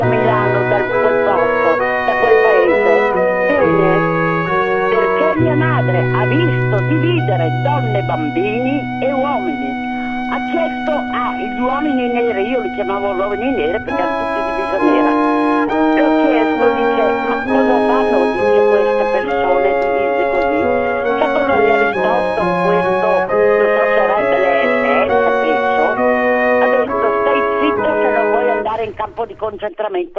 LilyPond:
<<
  \new Staff \with { instrumentName = "trumpet" } { \time 4/4 \tempo 4 = 67 b'4. cis''8 dis''4 e''8 dis''8 | cis''2 b'2 | fis''1~ | fis''2.~ fis''8 gis''8~ |
gis''4. g''2 gis''8~ | gis''4. f''2 fis''8 | f''8 gis''4. dis''4 e''4 | fis''4 dis''4 cis''4 b'4 | }
  \new Staff \with { instrumentName = "horn" } { \time 4/4 fis'4 gis'8 ais'8 b'2~ | b'4 ais'4 fis'2 | b'1~ | b'1~ |
b'8 ais'2. gis'8~ | gis'8 c''4 cis''2~ cis''8~ | cis''8 c''8 cis''4 c''4 cis''4~ | cis''4 b'4 gis'2 | }
  \new Staff \with { instrumentName = "trombone" } { \time 4/4 dis'4 e'4 fis'4 b4 | gis'4 fis'8 e'8 dis'2~ | dis'1~ | dis'2.~ dis'8 e'8~ |
e'8 f'4 dis'4 cis'4 dis'8~ | dis'8 gis'2. cis'8~ | cis'8 dis'8 f'8 fis'8 gis'2 | fis'2 e'4 dis'4 | }
  \new Staff \with { instrumentName = "tuba" } { \time 4/4 b,4 b4. a8 gis8 fis8 | e4 fis4 b,2~ | b,4 b2.~ | b2.~ b8 cis'8~ |
cis'8 d'4 dis'4 ais4 c'8~ | c'8 gis4 cis'4. b8 ais8 | gis8 fis8 f8 fis8 gis4 cis'8 b8 | ais4 b4 cis'4 gis4 | }
>>